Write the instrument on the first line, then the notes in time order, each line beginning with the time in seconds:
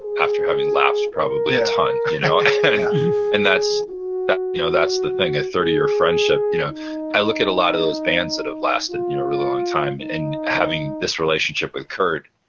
horn
0.00 G#4
1.13 A#4
2.21 G#4
3.88 F#4
5.55 G#4
6.66 D#4
8.88 F4
9.98 D#4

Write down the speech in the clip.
after having laughed probably Yeah. a ton, you know, and Yeah. and that's that you know that's the thing a 30 year friendship you know i look at a lot of those bands that have lasted you know a really long time and having this relationship with kurt